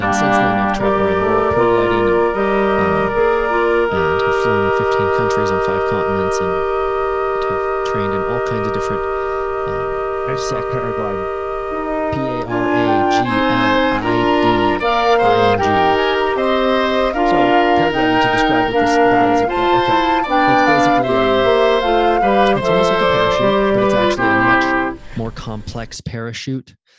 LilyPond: <<
  \new Staff \with { instrumentName = "flute" } { \time 4/4 \tempo 4 = 77 g'4 d''2 dis''4 | d''4 dis''2.~ | dis''1~ | dis''1 |
gis''8 g''8 gis''4 ais''4 f''4 | g''8 gis''16 ais''16 dis''4 f''4 g''4 | f''4 a''4 g''8 f''8 e''4 | f''4 e''8 d''4. c''4 | }
  \new Staff \with { instrumentName = "oboe" } { \time 4/4 d'4 ais'2.~ | ais'1~ | ais'1~ | ais'1~ |
ais'4 c''4 ais'4 d''8 c''8 | ais'4 c''4 ais'2~ | ais'4 c''4 d''4 c''4~ | c''8 b'8 c''4. b'8 g'4 | }
  \new Staff \with { instrumentName = "clarinet" } { \time 4/4 ais4 g'4 f'4 g'4 | gis'8 f'8 g'2.~ | g'1~ | g'1 |
f'4 dis'4 f'4 ais'8 gis'8 | g'2 f'4 dis'4 | d'4 f'8 e'8 d'4 g'4 | f'8 g'8 a'4 g'8. f'16 e'4 | }
  \new Staff \with { instrumentName = "bassoon" } { \time 4/4 g4. a8 ais4 g4 | ais4 dis2.~ | dis1~ | dis2. dis'4 |
d'4 c'4 d'4 ais4 | dis'4 c'4 d'4 dis'4 | ais4 f'4 b4 c'8 ais8 | a8 g8 f4 g4 c4 | }
>>